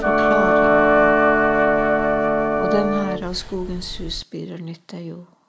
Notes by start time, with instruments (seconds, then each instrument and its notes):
0.00 bassoon D3, clarinet A3, oboe F#4, flute D5